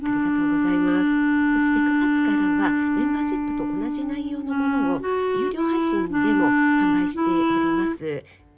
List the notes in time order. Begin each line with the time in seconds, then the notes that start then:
0.00 D4
4.46 C#4
5.00 F#4
5.54 E4
6.09 D4
7.13 E4